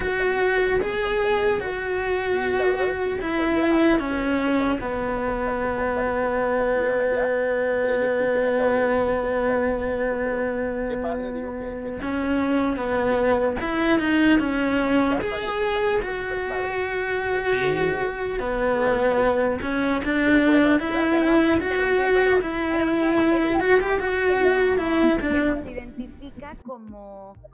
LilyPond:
\new Staff \with { instrumentName = "cello" } { \time 4/4 \tempo 4 = 75 fis'4 gis'4 fis'2 | e'4 cis'4 b2~ | b1~ | b2. cis'4 |
b4 e'8 dis'8 cis'4 gis'4 | fis'2. b4~ | b8 cis'8 d'4 e'4 fis'4 | e'4. fis'16 g'16 fis'4 e'8 d'8 | }